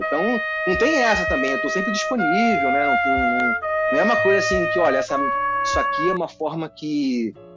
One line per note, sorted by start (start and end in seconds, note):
0.00 2.17 D#5
2.18 3.61 F5
3.61 5.06 D#5
5.09 6.17 C#5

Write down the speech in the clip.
Então, não tem essa também, eu tô sempre disponível, né? Não, não, não é uma coisa assim que, olha, essa, isso aqui é uma forma que